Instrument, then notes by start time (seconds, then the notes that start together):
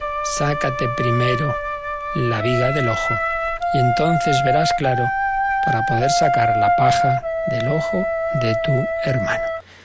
flute
0.00 D5
2.39 E5
3.59 F5
4.82 G5
5.99 F5
7.22 E5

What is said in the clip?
sácate primero la viga del ojo, y entonces verás claro para poder sacar la paja del ojo de tu hermano.